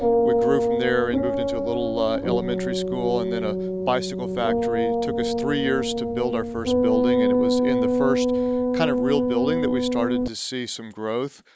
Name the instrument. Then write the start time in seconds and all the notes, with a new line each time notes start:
tuba
0.00 A#3
1.12 C#4
2.24 F#3
4.43 A#3
6.65 B3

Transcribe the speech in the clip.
We grew from there and moved into a little uh, elementary school and then a bicycle factory. It took us three years to build our first building, and it was in the first kind of real building that we started to see some growth.